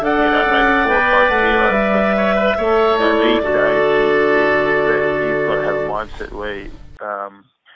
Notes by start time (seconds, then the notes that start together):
0.00 D4 A4 D5 F#5
0.45 C#4
0.87 B3 B4 G5
1.28 A3 F#5
1.69 G3 E5
2.16 C#5
2.35 B4
2.57 A3 A4 C#5
2.98 E4 D5
3.41 D3 F#4 A4